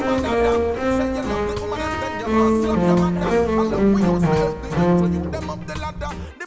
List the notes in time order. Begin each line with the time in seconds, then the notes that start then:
0.00 C4
0.26 A#3
0.77 C4
1.25 G#3
1.75 D#4
2.25 A3
2.74 F3
3.28 A#3
3.46 A3
3.76 G3
4.01 F3
4.24 D#3
4.75 F3